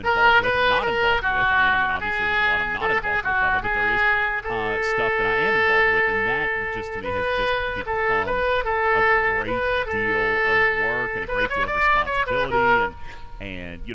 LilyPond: \new Staff \with { instrumentName = "oboe" } { \time 4/4 \tempo 4 = 149 ais'4 b'4 ais'4 fis'4~ | fis'4 gis'2 a'8 gis'8 | fis'4 gis'2 a'4~ | a'1~ |
a'4. b'2 a'8~ | a'8 b'4 a'2 b'8~ | b'8 a'2.~ a'8 | b'8 cis''8 d''4 cis''8 b'8 ais'4 | }